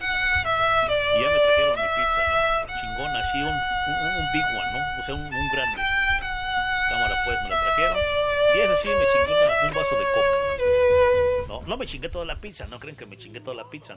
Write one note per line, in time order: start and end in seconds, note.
0.00 0.44 F#5
0.44 0.88 E5
0.88 1.75 D5
1.75 2.64 E5
2.68 5.31 F#5
5.31 5.75 A5
5.76 6.20 G5
6.21 7.50 F#5
7.50 7.94 E5
7.94 8.82 D5
8.85 9.27 C#5
9.27 9.49 D5
9.49 9.71 E5
9.73 10.58 C#5
10.58 11.46 B4